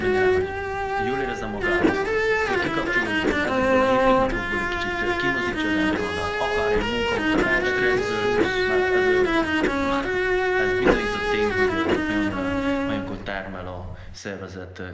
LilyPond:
\new Staff \with { instrumentName = "cello" } { \time 4/4 \tempo 4 = 146 fis'4 g'2. | f'8 g'8 a'4 g'16 f'16 e'8 f'8 dis'8 | d'8 c'2 f'4.~ | f'4. dis'4 gis'4.~ |
gis'8 ais'4 dis'8 f'8 fis'4 gis'8~ | gis'8 fis'2 e'8 dis'8 cis'8~ | cis'8 fis'2 gis'4. | fis'8 e'8 dis'4 cis'2 | }